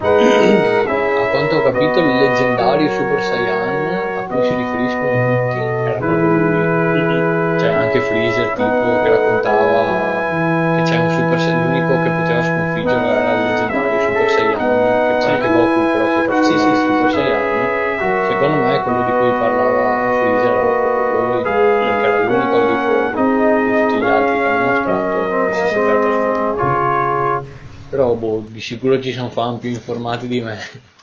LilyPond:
<<
  \new Staff \with { instrumentName = "trumpet" } { \time 4/4 \tempo 4 = 70 fis''4 e''4 dis''4 cis''4~ | cis''4 dis''2 b'4~ | b'4 e''4 fis''4 gis''4~ | gis''2. fis''4 |
e''4 fis''4 gis''4 fis''4 | e''2 dis''2~ | dis''4 f''4 fis''4 dis''4 | f''4 dis''2 cis''4 | }
  \new Staff \with { instrumentName = "horn" } { \time 4/4 b'8 ais'8 gis'8 ais'8 b'4 ais'4~ | ais'4 b'4. a'8 gis'4~ | gis'2 b'2~ | b'2.~ b'8 a'8 |
gis'4 b'2.~ | b'4 ais'4 b'2~ | b'2 ais'4 gis'4~ | gis'4 ais'4 gis'2 | }
  \new Staff \with { instrumentName = "trombone" } { \time 4/4 dis'4 e'4 fis'2~ | fis'2. e'4~ | e'2 dis'4 e'4~ | e'2. dis'4 |
e'8 a'8 dis'4 e'4 fis'4 | gis'4 fis'2.~ | fis'4 gis'4 cis'4 dis'4 | cis'4. c'16 ais16 c'4 f'4 | }
  \new Staff \with { instrumentName = "tuba" } { \time 4/4 gis4 cis'4 b4 fis4~ | fis4 b4 b,4 e4~ | e4 cis'4 b8 a8 gis8 fis8 | e2. b4 |
cis'4 b4 e'4 dis'4 | cis'4 fis4 b2 | ais4 gis4 ais4 c'4 | cis'4 fis4 gis4 cis4 | }
>>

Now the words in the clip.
E, a quanto ho capito, il leggendario Super Saiyan a cui si riferiscono tutti era proprio lui. Mhm. C'è anche Freezer, tipo, che raccontava che c'è un Super l'unico che poteva sconfiggerlo era il leggendario Super Saiyan, che poi Sì. anche Goku però si è trasformato Sì, sì, in Super. Saiyan. Secondo me quello di cui parlava Freezer era proprio Broly, Mm. perché era l'unico al di fuori di tutti gli altri che hanno mostrato che si sapeva trasformare. Però boh, di sicuro ci sono fan più informati di me